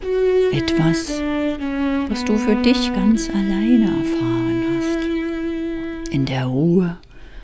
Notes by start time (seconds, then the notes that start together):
0.02 F#4
0.54 E4
1.06 D4
1.59 C#4
2.10 B3
3.14 E4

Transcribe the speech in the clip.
etwas, was du für dich ganz alleine erfahren hast. In der Ruhe